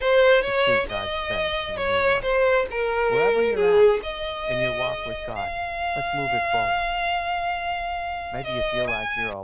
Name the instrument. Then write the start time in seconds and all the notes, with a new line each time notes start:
violin
0.00 C5
0.42 C#5
0.89 D#5
1.77 C#5
2.22 C5
2.70 A#4
3.55 G#4
4.02 D#5
5.34 F5
8.44 D#5
8.87 G#5